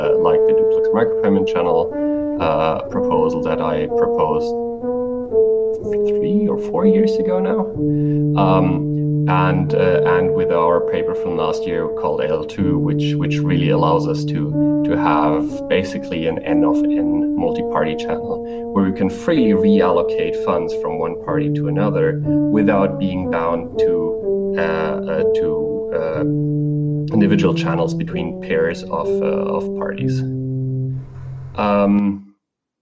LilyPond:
\new Staff \with { instrumentName = "tuba" } { \time 4/4 \tempo 4 = 62 a2 d'8 cis'8 b4 | ais4 b8 a8 gis4 a4 | d2 a2~ | a4 d2 d'4 |
cis'4 d'4 ais2 | a2 d4 d'8 cis'8 | b8 a8 g4 a4 d4 | e4 fis4 g4 c4 | }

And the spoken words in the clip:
like the duplex micropayment channel proposal that I proposed three or four years ago now. Um, and uh, and with our paper from last year called eltoo, which which really allows us to to have basically an N of N multi-party channel where we can freely reallocate funds from one party to another without being bound to uh, uh, to uh, individual channels between pairs of uh, of parties. Um,